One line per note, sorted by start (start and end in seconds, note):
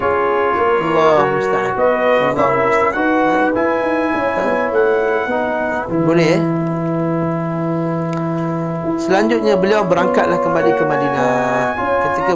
0.00 0.56 C#4
0.00 1.16 F4
0.00 0.58 G#4
0.00 1.76 C#5
0.56 1.15 A#3
0.56 1.76 A#4
1.15 1.74 F#3
1.15 2.34 F#4
1.76 2.35 B3
1.76 2.35 B4
1.76 2.36 D#5
2.35 2.95 C#4
2.35 2.94 E4
2.35 2.94 A#4
2.35 2.92 E5
2.92 3.53 D#4
2.92 3.53 F#4
2.92 4.13 B4
2.92 3.51 F#5
3.54 5.29 E4
3.54 3.82 E4
3.54 4.72 G#5
3.82 4.11 D#4
4.14 4.43 C#4
4.14 5.30 C#5
4.43 4.71 B3
4.71 5.26 A3
4.71 5.87 F#5
5.26 5.85 B3
5.26 5.88 D#4
5.26 9.41 B4
5.87 8.83 E3
5.87 10.00 E4
5.87 10.57 G#5
8.84 9.39 E4
9.39 9.98 C#4
9.39 11.17 C#5
9.98 10.57 B3
9.98 10.58 F4
10.57 11.16 A#3
10.57 11.76 F#4
10.57 10.87 F#5
10.89 12.19 G#5
11.16 11.75 B3
11.16 11.76 D#5
11.76 12.33 C#4
11.76 12.33 F4
11.76 12.33 C#5
12.19 12.33 A#5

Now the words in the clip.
Allah musta'an. Allah musta'an. Ha? ha? Boleh eh? Selanjutnya beliau berangkatlah kembali ke Madinah ketika